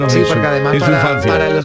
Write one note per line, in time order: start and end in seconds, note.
0.00 0.79 G#3
0.00 1.22 G#4
0.00 0.82 C5
0.00 0.80 D#5
0.79 1.20 C#4
0.79 1.61 C#5
0.79 1.21 F5
1.22 1.61 G3
1.22 1.61 A#4
1.22 1.61 G5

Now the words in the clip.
Sí, en, su, porque además en su para, infancia. para los